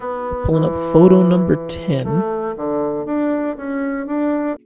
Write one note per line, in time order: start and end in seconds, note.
0.00 0.50 B3
0.51 2.04 E3
2.04 2.54 A3
2.56 3.05 D3
3.05 3.56 D4
3.56 4.06 C#4
4.06 4.57 D4